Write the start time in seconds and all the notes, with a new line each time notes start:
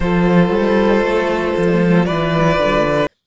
0.00 F3 F4 A4 C5
0.49 G3
1.01 A3
1.57 F3
2.05 E3 B4 D5
2.58 D3